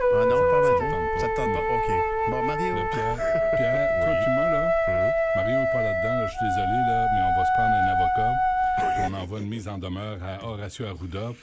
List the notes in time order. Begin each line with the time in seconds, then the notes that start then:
0.00 B4
0.79 A4
3.17 E5
6.32 F#5